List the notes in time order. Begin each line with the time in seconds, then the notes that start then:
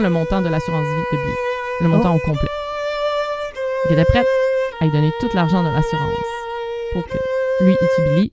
0.00 B4
2.34 D5
3.55 C5
4.71 A#4
7.09 C5